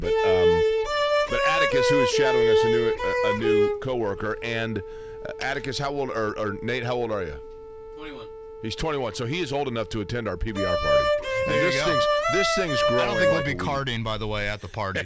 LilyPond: \new Staff \with { instrumentName = "violin" } { \time 4/4 \tempo 4 = 142 a'2 d''4 cis''4 | b'4 a'2 b'4 | gis'4 a'2.~ | a'1~ |
a'1~ | a'1~ | a'4 d''4. c''4. | d''4 e''4 d''4 cis''4 | }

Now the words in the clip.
But um, but Atticus, who is shadowing us, a new a, a new coworker, and uh, Atticus, how old or, or Nate? How old are you? 21. He's 21, so he is old enough to attend our PBR party. And There you this go. thing's this thing's growing. I don't think we'll be weed. carding, by the way, at the party.